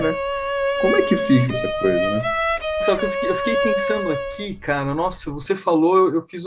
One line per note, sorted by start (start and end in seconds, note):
0.00 1.48 C#5
1.49 2.22 D#5
2.22 2.59 E5
2.61 2.98 D#5
2.98 4.46 C#5